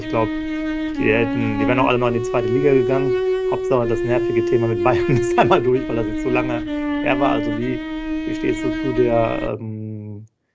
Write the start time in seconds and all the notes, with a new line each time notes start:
0.00 D#4
0.94 C#4
1.90 F#4
3.81 F4
5.72 D#4
6.66 D4
7.60 D#4